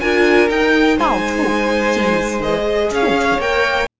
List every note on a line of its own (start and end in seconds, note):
0.00 0.49 D4
0.00 0.49 F4
0.00 0.97 A#4
0.00 0.48 G#5
0.49 0.97 D#4
0.49 2.42 D#4
0.49 0.98 G5
0.97 2.91 G#3
0.97 2.91 C5
0.97 2.42 G#5
2.42 3.39 G#4
2.42 2.90 D#5
2.91 3.38 C#4
2.91 3.87 C#5
2.91 3.40 F5
3.38 3.86 A#3
3.38 3.87 A#4
3.38 3.87 G5